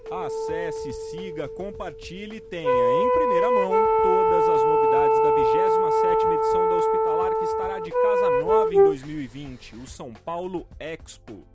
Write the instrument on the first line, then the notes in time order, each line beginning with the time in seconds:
saxophone
0.00 A4
2.62 B4
3.67 A4
7.91 B4
8.43 A4
8.69 G4